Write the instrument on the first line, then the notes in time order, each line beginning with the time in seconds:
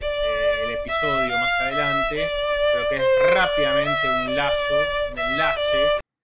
violin
0.01 D5
0.87 E5
1.29 F5
1.70 E5
2.15 D5
2.97 C5
3.42 D5
3.84 E5
4.27 D5
5.16 E5
5.56 D5